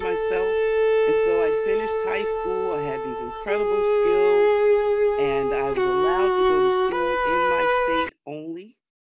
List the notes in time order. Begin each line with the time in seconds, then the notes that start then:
0.00 A4
3.46 G#4
5.76 F#4
6.91 B4